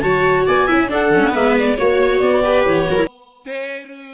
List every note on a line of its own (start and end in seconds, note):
0.00 0.47 F#3
0.00 0.68 F#4
0.00 0.46 C#5
0.00 0.44 A5
0.46 0.69 B3
0.46 0.67 D5
0.46 0.90 G#5
0.67 0.90 C#4
0.67 0.88 E4
0.67 0.89 E5
0.88 1.10 D4
0.88 1.33 D4
0.88 1.33 A4
0.88 1.33 F#5
1.13 1.32 C#4
1.32 1.77 G#3
1.32 1.76 B3
1.32 1.77 B4
1.32 1.55 E5
1.59 1.77 D5
1.77 2.21 A#3
1.77 2.43 F#4
1.77 2.19 C#5
1.77 2.43 C#5
2.19 2.65 B3
2.19 2.63 D5
2.43 2.87 G4
2.43 2.88 B4
2.65 2.87 E3
2.65 3.07 C#5
2.88 3.07 F#3
2.88 2.98 F#4
2.88 3.07 A#4
2.98 3.07 E4